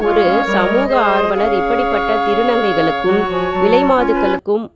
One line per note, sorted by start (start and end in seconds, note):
0.00 0.45 G#3
0.00 0.25 F4
0.00 0.88 C#5
0.00 0.47 F5
0.25 0.44 C#4
0.44 0.89 G3
0.44 0.88 A#4
0.44 1.33 D#5
0.88 1.33 G#3
0.88 3.05 G#4
0.88 1.32 C5
1.33 3.07 C#3
1.33 4.14 C#5
1.33 3.06 F5
3.05 3.28 F#3
3.05 3.92 F#4
3.05 3.28 F#5
3.29 3.51 F3
3.29 3.50 G#5
3.50 3.95 F#3
3.50 3.94 A5
3.95 4.38 C#4
3.95 4.39 F4
3.95 4.39 G#5
4.14 4.36 B4